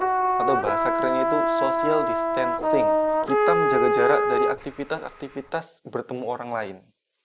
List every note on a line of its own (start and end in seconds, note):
0.00 0.65 F#4
0.67 2.61 E4
2.61 3.26 D#4
3.27 4.57 G#4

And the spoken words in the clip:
Atau bahasa kerennya itu social distancing. Kita menjaga jarak dari aktivitas-aktivitas bertemu orang lain.